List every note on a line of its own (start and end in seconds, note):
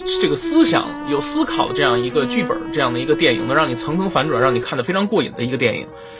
0.00 0.40 F#4
0.42 0.83 E4
0.83 1.46 D4
1.47 1.67 E4
1.67 2.09 F#4
2.11 2.50 B3
2.50 4.18 E4
4.20 4.62 F#4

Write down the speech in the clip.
这个思想、有思考的这样一个剧本，这样的一个电影，能让你层层反转，让你看得非常过瘾的一个电影。